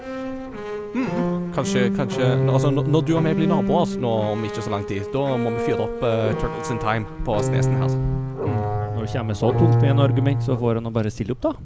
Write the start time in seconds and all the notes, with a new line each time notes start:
0.00 C4
0.53 G#3
1.07 F3
1.61 G3
2.11 C3
3.17 G3
4.22 G#3
5.28 A#3
6.31 D#3
7.35 C3
8.44 G#2
9.50 A#2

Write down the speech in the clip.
Mm. Kanskje, kanskje altså, når, du og vi blir naboer nå om ikke så lang tid, da må vi fyre opp uh, Turtles in Time på snesen her. Mm. Ja, Når det kommer så tungt med en argument, så får han bare stille opp, da.